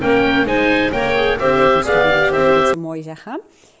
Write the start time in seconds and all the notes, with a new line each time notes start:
0.00 A#3 C#4 A#4 G5
0.45 G#3 D#4 C5 G#5
0.92 A#3 A#4 C#5 G5
1.16 G#4
1.39 C4 G4 C5 E5
1.83 B3 G#4 D5 F5
2.10 G4
2.31 C4 C5 E5